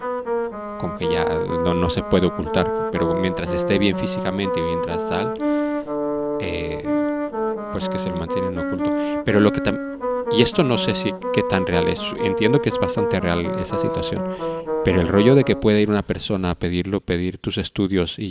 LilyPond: \new Staff \with { instrumentName = "bassoon" } { \time 4/4 \tempo 4 = 123 b8 ais8 gis4 ais4 b4 | gis4 a4 e4 f4 | fis4 b4 a4 d'4 | d2 d'4 a8 gis8 |
fis4 b8 cis'8 d'4 cis'4~ | cis'8 b8 ais8 gis8 fis4 b4 | ais8 gis8 ais4 b8 ais8 gis8 fis8 | e4 fis8 e8 dis8 b,8 e8 cis8 | }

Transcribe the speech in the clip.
como que ya no, no se puede ocultar. Pero mientras esté bien físicamente y mientras tal, eh, pues que se lo mantienen oculto. Pero lo que y esto no sé si qué tan real es. Entiendo que es bastante real esa situación. Pero el rollo de que puede ir una persona a pedirlo, pedir tus estudios y